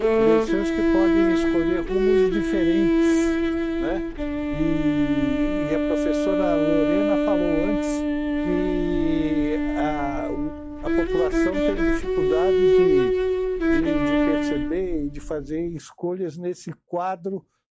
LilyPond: \new Staff \with { instrumentName = "viola" } { \time 4/4 \tempo 4 = 130 a4 e'2. | fis'4 e'2.~ | e'4 d'2.~ | d'1~ |
d'1~ | d'2.~ d'8 e'8 | fis'8 e'8 d'8 e'8 fis'2~ | fis'4. e'8 d'2 | }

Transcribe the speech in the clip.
eleições que podem escolher rumos diferentes, né? E, e a professora Lorena falou antes que a, a população tem dificuldade de, de, de perceber e de fazer escolhas nesse quadro